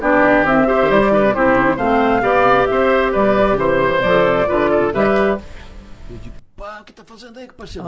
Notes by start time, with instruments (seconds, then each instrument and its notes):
0.00 bassoon B3, clarinet D4, oboe G4, flute D5
0.44 bassoon C4, clarinet C4, flute E5
0.66 clarinet G4, oboe C5
0.89 bassoon G3, flute D5
1.13 oboe B4
1.33 bassoon C4, clarinet E4, oboe G4, flute C5
1.76 bassoon A3, clarinet C4, oboe C5, flute F5
2.21 bassoon B3, clarinet G4, oboe D5
2.65 bassoon C4, oboe C5, flute E5
3.11 bassoon G3, oboe B4, flute D5
3.57 bassoon E3, flute C5, oboe C5
4.01 bassoon F3, clarinet A4, flute D5
4.47 bassoon D3, clarinet F4, oboe B4
4.70 oboe A4
4.93 bassoon G3, clarinet G4, oboe B4, flute E5